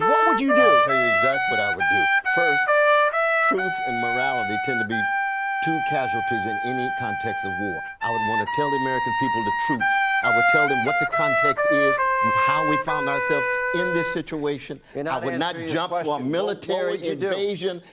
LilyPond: \new Staff \with { instrumentName = "trumpet" } { \time 4/4 \tempo 4 = 135 a'4 d''4 e''4 fis''4 | g''4 fis''4 d''4 e''4 | fis''2. g''4~ | g''1~ |
g''2 a''4 ais''4~ | ais''2 g''4 f''4 | g''8 f''8 e''4 d''4 c''4~ | c''4 b'2. | }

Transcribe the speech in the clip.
What would you do? I'll tell you exactly what I would do. First, truth and morality tend to be two casualties in any context of war. I would want to tell the American people the truth I would tell them what the context is, how we found ourselves in this situation. I would not jump for a military what, what invasion do?